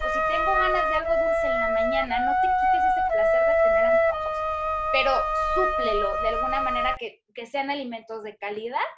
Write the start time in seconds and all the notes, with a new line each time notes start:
0.00 D#5
1.03 E5
2.07 F#5
3.09 E5
4.11 D#5